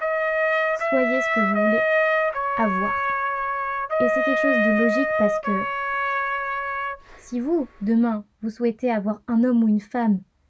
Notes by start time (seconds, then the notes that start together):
0.00 D#5
0.79 E5
1.54 D#5
2.33 C#5
3.90 D#5
5.43 C#5